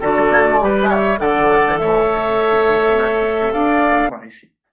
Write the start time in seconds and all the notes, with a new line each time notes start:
0.00 D3 F#4 A4 D5
0.59 G3 G4 B4
0.88 C#5 E5
1.17 D3 A4 D5 F#5
1.77 A3 C#5 E5
3.52 D4 D5 F5